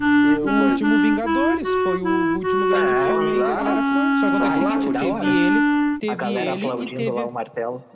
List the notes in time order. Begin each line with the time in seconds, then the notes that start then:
0.00 D4
0.43 C#4
0.80 D4
1.23 E4
1.61 F#4
2.01 E4
2.40 F#4
3.59 C#4
5.20 D4